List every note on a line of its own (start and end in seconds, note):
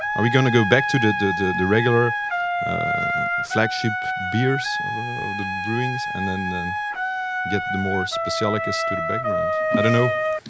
0.00 2.30 G#5
2.30 3.46 F5
3.49 4.64 F#5
4.64 6.94 G#5
6.94 8.10 F#5
8.11 9.23 E5
9.23 10.38 D#5